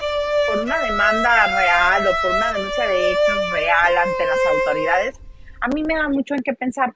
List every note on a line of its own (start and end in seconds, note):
0.00 0.64 D5
0.66 1.29 E5
1.29 1.91 F5
1.91 2.54 E5
2.54 3.81 D5
3.83 5.11 C5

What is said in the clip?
por una demanda real o por una denuncia de hechos real ante las autoridades, a mí me da mucho en qué pensar.